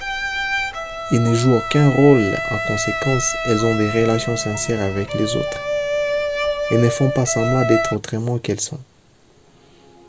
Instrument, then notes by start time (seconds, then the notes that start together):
violin
0.00 G5
0.73 E5
5.08 D5
7.26 E5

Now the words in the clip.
Ils ne jouent aucun rôle. En conséquence, elles ont des relations sincères avec les autres. Elles ne font pas semblant d'être autrement qu'elles sont.